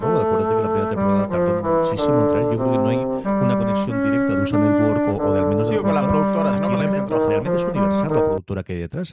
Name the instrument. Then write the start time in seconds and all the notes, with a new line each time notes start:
bassoon
0.00 A3
0.94 G3
1.29 F3
1.62 E3
1.96 D3
2.55 C3
3.23 G3
3.87 C#4
4.50 D4
5.17 D3
5.81 G3
7.08 D#3
7.44 F3
7.73 G3
8.08 D#3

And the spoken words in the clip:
Robot, acuérdate que la primera temporada tardó muchísimo en traer. Yo creo que no hay una conexión directa de USA Network o, de de al menos de Sí, la o con las productora. productoras, ¿no? Aquí Con las que estén trabajando. Realmente es Universal la productora que hay detrás.